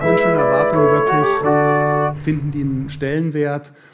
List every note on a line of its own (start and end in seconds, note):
0.00 0.72 G#3
0.00 1.06 E4
0.00 1.06 B4
0.00 0.35 E5
0.37 0.72 D5
0.74 1.41 A3
0.74 1.43 C#5
1.06 1.21 F#4
1.06 2.12 A4
1.21 1.39 G4
1.41 2.11 D3
1.41 2.15 F#4
1.41 2.14 D5